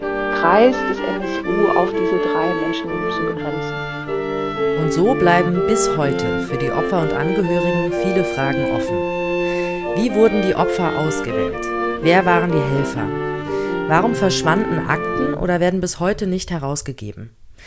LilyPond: <<
  \new Staff \with { instrumentName = "oboe" } { \time 4/4 \tempo 4 = 125 g'4. a'8 ais'8 c''8 d''4 | cis''2 d''4 f''4~ | f''8 e''2 d''4 e''8~ | e''8 f''4 d''4 f''8 g''8 a''8~ |
a''8 g''2 a''4.~ | a''4 g''4 f''4. dis''8 | d''4 c''4 ais'4 a'4 | ais'4 c''4 a'4 d''4 | }
  \new Staff \with { instrumentName = "horn" } { \time 4/4 d'2 g'4 a'4~ | a'1~ | a'8 ais'4 a'8 g'8 f'4 g'8~ | g'8 a'4 f'4 ais'4 c''8~ |
c''8 d''4 c''2~ c''8~ | c''8 d''8 dis''8 d''8 c''8 a'8 ais'8 c''8 | f'4 g'8 a'8 d'8 e'8 fis'4 | g'2. f'4 | }
  \new Staff \with { instrumentName = "viola" } { \time 4/4 ais4. c'8 d'8 e'8 f'4 | e'8 d'8 e'4 a4 d'4~ | d'4. cis'4 a4 ais8~ | ais8 c'4 ais8 c'8 d'8 e'8 f'8~ |
f'4. e'4 f'4.~ | f'4 dis'4 f'8 dis'8 d'8 c'8 | ais4. a8 ais8 c'8 d'4~ | d'4 c'2 a4 | }
  \new Staff \with { instrumentName = "tuba" } { \time 4/4 g2. f8 g8 | a2 f8 e8 d4~ | d8 g4 a4 d4 g8~ | g8 f4 ais8 a8 g4 f8~ |
f8 ais4 c'4 f4.~ | f8 ais8 c'8 ais8 a8 f8 g8 a8 | ais4 e8 fis8 g4 d4 | g8 f8 e8 c8 f8 e8 f8 d8 | }
>>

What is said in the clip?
Kreis des NSU auf diese drei Menschen zu begrenzen. Und so bleiben bis heute für die Opfer und Angehörigen viele Fragen offen. Wie wurden die Opfer ausgewählt? Wer waren die Helfer? Warum verschwanden Akten oder werden bis heute nicht herausgegeben?